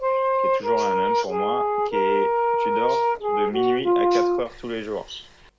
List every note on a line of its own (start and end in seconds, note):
0.00 0.61 C5
0.61 1.25 A#4
1.26 1.90 G#4
1.90 3.17 A#4
3.19 3.50 G#4
3.50 3.80 F#4
3.80 4.44 F4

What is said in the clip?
qui est toujours la même pour moi, qui est, tu dors de minuit à 4 heures tous les jours.